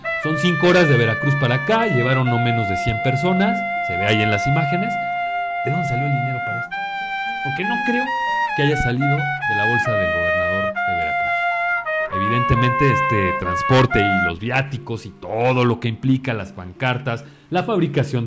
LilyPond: \new Staff \with { instrumentName = "trumpet" } { \time 4/4 \tempo 4 = 134 e''8 d''2.~ d''8 | e''4 f''2.~ | f''1~ | f''2. g''4~ |
g''4 gis''4 ais''4 gis''8 fis''8 | f''8 fis''8 gis''4 dis''2 | f''2~ f''8 dis''8 cis''4 | c''2 cis''4 f''4 | }